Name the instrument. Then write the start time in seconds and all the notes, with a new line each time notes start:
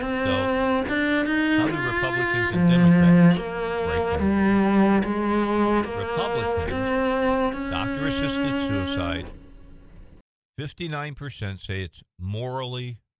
cello
0.00 C4
0.88 D4
1.25 D#4
1.70 F4
2.53 F3
3.36 A#3
4.19 G3
5.03 G#3
5.84 A#3
6.70 C4
7.52 C#4